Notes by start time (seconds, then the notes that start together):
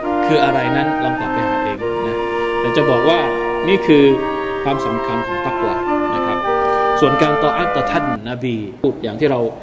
0.00 D4 F4 A#4 F5
0.60 D#4 G5
1.16 C5 A5
1.23 C4
1.78 A#3 F4 D5 A#5
4.06 D#4 C#5
4.13 G4
4.69 E4 C5 C6
4.96 A#5
5.26 F4 A5
5.54 E4
5.86 D4 D5
6.12 C4
6.41 A#3 G4 G5
7.00 A3 A4 F5
7.60 G#3 B4
7.88 D4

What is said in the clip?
คืออะไรนั้นลองกลับไปหาเองนะแต่จะบอกว่านี่คือความสำคัญของตักวานะครับส่วนการต่ออัตต่อท่านนาบีพูดอย่างที่เรา